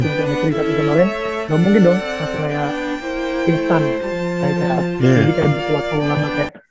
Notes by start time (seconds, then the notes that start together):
0.00 B3 D4 B4 G5
0.26 F#5
0.51 C#4 E4 A4 E5
0.96 A3 A4 C#5
1.48 D4 D5 F#5
1.99 C4
2.50 B3 D4 G5
2.99 A#3 E4 C5
3.49 A3
4.00 G3 F4 A5
4.11 F3
5.00 A#3 D5 F5
6.00 B3 D4 G5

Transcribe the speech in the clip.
nyatuin chemistry satu sama lain nggak mungkin dong langsung kayak instan kayak Iya. cepet Iya. jadi kayak butuh waktu lama kayak